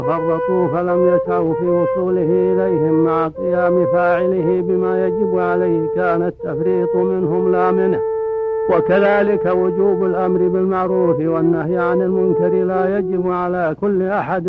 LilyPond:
\new Staff \with { instrumentName = "horn" } { \time 4/4 \tempo 4 = 144 b'2 c''4 a'8 ais'8 | c''4 ais'2. | c''2~ c''8 ais'8 a'4~ | a'2.~ a'16 ais'8.~ |
ais'4~ ais'16 a'2~ a'8.~ | a'1~ | a'2 b'4 fis'4 | b'4 a'4. g'8 fis'4 | }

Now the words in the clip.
فرطوا فلم يسعوا في وصوله إليهم مع قيام فاعله بما يجب عليه كان التفريط منهم لا منه وكذلك وجوب الأمر بالمعروف والنهي عن المنكر لا يجب على كل أحد